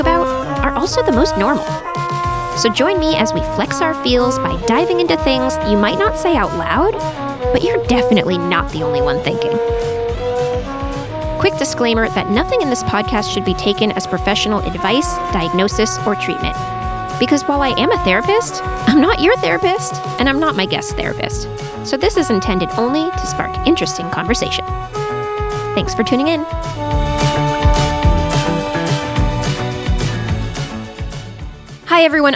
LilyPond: \new Staff \with { instrumentName = "trombone" } { \time 4/4 \tempo 4 = 65 c'8 cis'8 dis'4 f'4 dis'4 | cis'8 c'8 ais8 dis'4. e'8 dis'16 cis'16 | b16 ais16 b8 cis'8 b8 ais4 b8 cis'8 | dis'4 fis'2. |
f'4 fis'2 f'4 | fis'2 gis'2 | fis'2. gis'4 | fis'8 e'8 d'2. | }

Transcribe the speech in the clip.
about are also the most normal. So join me as we flex our feels by diving into things you might not say out loud, but you're definitely not the only one thinking. Quick disclaimer that nothing in this podcast should be taken as professional advice, diagnosis, or treatment. Because while I am a therapist, I'm not your therapist, and I'm not my guest therapist. So this is intended only to spark interesting conversation. Thanks for tuning in. Hi, everyone.